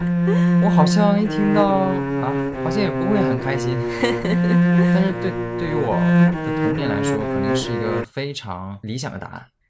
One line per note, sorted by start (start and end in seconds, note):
0.00 1.26 F3
1.27 1.68 D#3
1.68 2.53 C#3
2.53 3.38 C3
3.40 4.23 A#2
4.23 5.07 F3
5.09 5.90 A#2
5.90 6.32 F3
6.33 6.75 D#3
6.77 7.19 C#3
7.19 7.62 C3
7.62 8.04 A#2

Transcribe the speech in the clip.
”我好像一听到啊，好像也不会很开心。但是对对于我的童年来说，肯定是一个非常理想的答案。